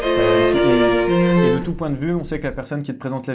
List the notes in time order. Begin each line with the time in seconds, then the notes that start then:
0.00 A3 F4 C5 D#5
0.53 A#4 D5
0.59 A#3
1.07 F3 C5
1.35 A4